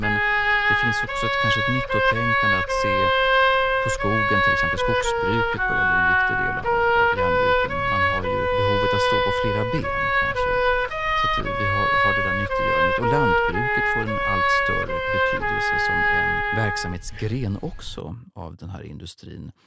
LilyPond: \new Staff \with { instrumentName = "oboe" } { \time 4/4 \tempo 4 = 113 gis'2 cis''4. c''8 | cis''4 c''2~ c''8 cis''8~ | cis''4 b'8 ais'4 fis'4.~ | fis'8 ais'4 b'4 cis''4 b'8~ |
b'2~ b'8 cis''4 b'8~ | b'8 dis''4 cis''2 c''8~ | c''8 ais'4 gis'4 cis''4. | c''4 gis'2. | }